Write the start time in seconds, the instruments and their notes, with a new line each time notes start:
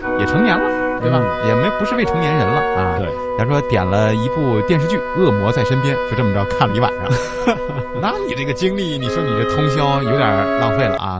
0.00 bassoon B2, clarinet D#4, oboe F#4, flute B4
0.99 bassoon B3, clarinet F#4, oboe B4, flute D#5
1.99 bassoon A#3, oboe C#5, flute F#5
3.01 bassoon B3, oboe B4, flute D#5
8.99 bassoon C4, clarinet G#4, oboe D#5
10.01 bassoon C#4, oboe C#5, flute E5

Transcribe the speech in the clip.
也成年了，对吧？也没不是未成年人了啊。对，他说点了一部电视剧《恶魔在身边》，就这么着看了一晚上。那你这个经历，你说你这通宵有点浪费了啊。